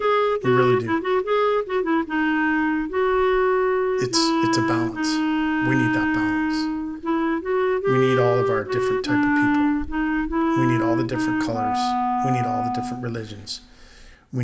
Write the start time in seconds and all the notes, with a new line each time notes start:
0.00 G#4
0.41 F#4
0.84 E4
1.01 F#4
1.23 G#4
1.66 F#4
1.83 E4
2.07 D#4
2.89 F#4
4.09 E4
4.92 D#4
7.03 E4
7.41 F#4
7.81 G4
8.65 F#4
9.03 D4
9.87 D#4
10.28 E4
11.08 D#4
11.49 B3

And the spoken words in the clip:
We really do it's it's a balance. We need that balance. We need all of our different type of people. We need all the different colors. We need all the different religions. We